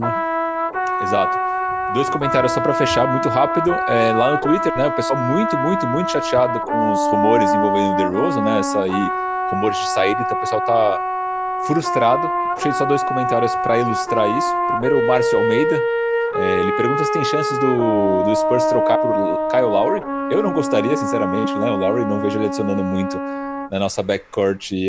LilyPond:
\new Staff \with { instrumentName = "trombone" } { \time 4/4 \tempo 4 = 81 e'4 fis'2 e'4~ | e'4 fis'4 e'2~ | e'4 d'2 cis'4 | fis'1 |
f'4 fis'2 f'4 | ais'2 gis'2 | dis'2. cis'4~ | cis'1 | }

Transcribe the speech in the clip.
né? Exato. Dois comentários só para fechar, muito rápido. É, lá no Twitter, né? O pessoal muito, muito, muito chateado com os rumores envolvendo o DeRozan, né? Essa aí, rumores de saída, então o pessoal tá frustrado. Puxei só dois comentários para ilustrar isso. Primeiro, o Márcio Almeida. É, ele pergunta se tem chances do, do Spurs trocar por Kyle Lowry. Eu não gostaria, sinceramente, né? O Lowry não vejo ele adicionando muito na nossa backcourt e